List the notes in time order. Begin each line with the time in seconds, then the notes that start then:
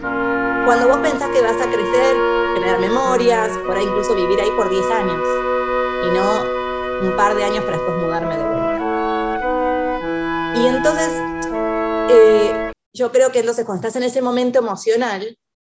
0.00 A#2 C#4 F4 A#4
1.20 F4 A#4 C#5
1.80 A#3
3.02 F#3 F#4
3.62 B3 B4 D#5
8.18 G#3 E4 E5
8.78 A3 C#5 F#5
9.39 B3 D#4 B4
10.00 E3 E4 G#5
11.49 A3 C#5 E5